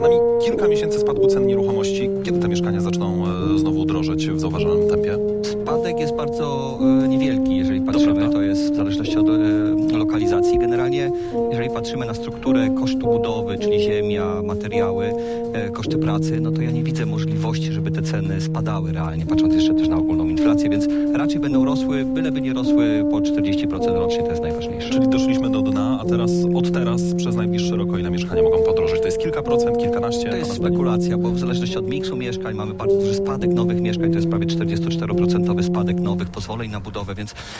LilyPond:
\new Staff \with { instrumentName = "tuba" } { \time 4/4 \tempo 4 = 53 ais8 gis8 g4 f4 dis4 | gis4 ais4 c'4 d'4 | dis'4 f'4 ais4 c'8 ais8 | gis4 ais4 dis2~ |
dis4 dis'4 d'4 c'4 | d'4 ais4 c'4 f4~ | f4 a4 ais4 f4 | fis4 g8 f8 e4 f4 | }